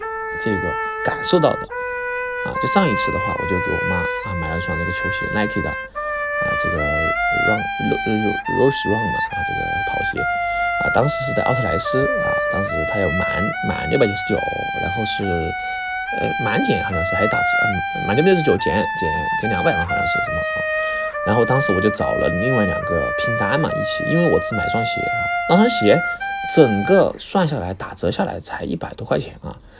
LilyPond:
\new Staff \with { instrumentName = "trumpet" } { \time 4/4 \tempo 4 = 71 a'2 b'4 c''4 | b'4 c''2 d''4 | e''8 f''8 g''4 a''4 g''4 | f''4 e''4 d''4 e''4 |
fis''4 g''4 fis''4 g''4 | e''8 f''8 g''4 a''4 g''8 f''8 | dis''4 d''4 dis''4 d''4 | dis''4 f''2 g''4 | }